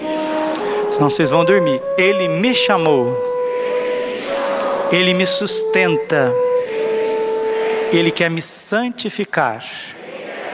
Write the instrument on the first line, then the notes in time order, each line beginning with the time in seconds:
horn
0.00 D#4
0.58 G#4
1.21 C5
1.80 C#5
2.43 B4
4.23 C#5
5.46 A4
6.07 B4
6.66 A4